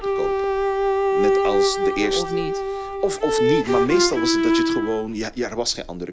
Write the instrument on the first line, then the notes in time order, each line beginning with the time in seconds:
violin
0.00 G4
3.19 A4
3.67 G4
3.88 F4
4.15 E4